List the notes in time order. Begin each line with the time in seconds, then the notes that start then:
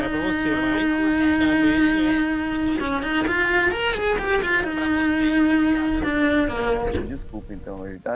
0.00 D#4
2.80 C#4
3.02 D#4
3.27 F4
3.71 A#4
3.94 G#4
4.18 G4
4.42 F4
4.63 D#4
6.03 D4
6.48 A#3